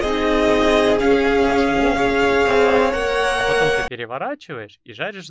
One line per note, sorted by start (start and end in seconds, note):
0.00 0.99 C4
0.00 0.98 D#4
0.00 1.95 G#4
0.00 0.97 D#5
0.98 1.95 C#4
0.98 2.46 C#4
0.98 2.92 F5
1.95 2.92 G#4
1.95 3.88 C#5
2.46 2.93 C4
2.92 3.88 A#3
2.92 3.88 A#4
2.92 3.88 F#5